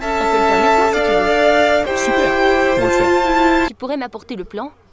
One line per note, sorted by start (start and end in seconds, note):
0.00 0.92 C#4
0.00 1.85 A4
0.00 0.92 E5
0.00 0.92 A5
0.92 1.84 D4
0.92 1.84 D5
0.92 1.85 F5
1.84 2.77 E4
1.84 2.78 G4
1.84 3.68 C5
1.84 2.78 G5
2.77 3.68 F4
2.77 3.24 F4
2.77 3.68 A5
3.24 3.68 E4